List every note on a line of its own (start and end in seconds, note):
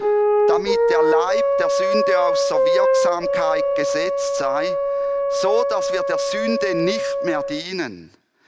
0.00 0.63 G#4
0.66 1.26 A#4
1.26 2.52 C#5
2.52 3.16 C5
3.19 7.65 C#5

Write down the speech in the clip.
damit der Leib der Sünde außer Wirksamkeit gesetzt sei, so dass wir der Sünde nicht mehr dienen.